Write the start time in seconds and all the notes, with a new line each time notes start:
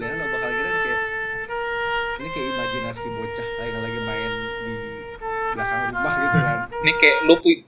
0.00 A4
1.48 A#4
2.19 C5
2.95 A#4
5.21 A4
5.56 G4
5.92 F4
6.71 A#4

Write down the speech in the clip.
ya lo bakal kira ini kayak ini kayak imajinasi bocah yang lagi main di belakang rumah gitu kan Ini kayak lu, pu-